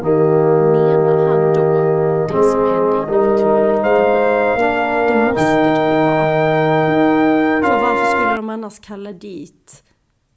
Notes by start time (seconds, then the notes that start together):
0.00 D#3 A#3 G4 D#5
2.29 G#3 C4 G#4
3.08 G3 D#4 A#4
3.82 G#3 C5 F5
4.55 A#3 D4 A#4
5.33 D#3 D#4 G5
6.87 D#4
7.61 C#4 F4 F5